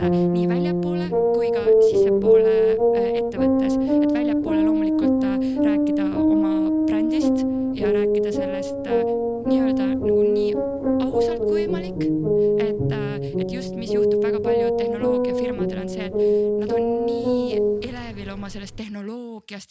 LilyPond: \new Staff \with { instrumentName = "tuba" } { \time 4/4 \tempo 4 = 108 f2 ais4 a8 g8 | a4 ais4 c'4 d'4 | dis'4 c'4 d'4 dis'4~ | dis'4 c'4 gis4 cis'4 |
ais4 c'4 gis4 cis'8 c'8 | ais8 gis8 fis8 dis8 gis4 cis4 | fis4 gis4 ais4 b4 | fis4 gis4 ais4 b8 gis8 | }